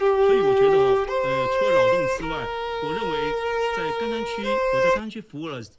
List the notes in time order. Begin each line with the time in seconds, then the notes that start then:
0.00 G4
1.08 C5
2.21 A#4
4.43 C5